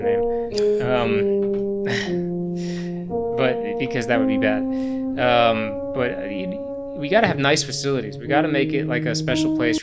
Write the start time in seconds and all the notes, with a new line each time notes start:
0.00 A#3
0.50 G#3
1.02 G3
2.05 F3
3.09 A#3
4.12 C4
5.16 C#4
7.25 C#3
8.24 D#3
9.29 D#4